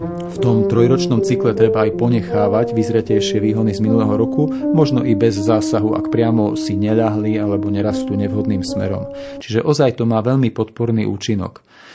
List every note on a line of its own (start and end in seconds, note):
0.00 0.36 F3
0.37 0.75 G3
0.76 1.14 F3
1.15 1.54 G3
1.55 1.92 A3
1.92 2.28 F3
2.28 3.05 A#3
3.08 3.84 G3
3.84 4.60 C4
4.60 5.36 D4
5.36 7.86 D#4
7.88 8.65 C4
8.67 9.41 C#4